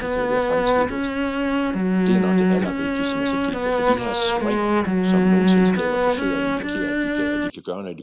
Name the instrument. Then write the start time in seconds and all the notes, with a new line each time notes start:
cello
0.00 B3
0.89 C#4
1.74 F#3
2.65 C#4
3.53 B3
3.97 A#3
4.40 G#3
4.86 F#3
5.76 B3
6.17 C#4
6.62 D4